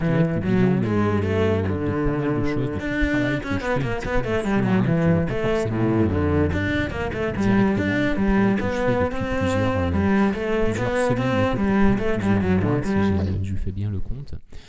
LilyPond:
\new Staff \with { instrumentName = "cello" } { \time 4/4 \tempo 4 = 145 e4 fis4 gis4 a4 | d2~ d8. d'4~ d'16~ | d'16 cis'8 b8 ais8 b8 a8 g8 fis8 e16~ | e8. a4 a,4 d4 d'16~ |
d'8. ais8 a8 g4 d'4 g16~ | g8. b4~ b16 c'2 | g4 a4 b4 c'4 | g4 a8 g8 fis8 d8 g4 | }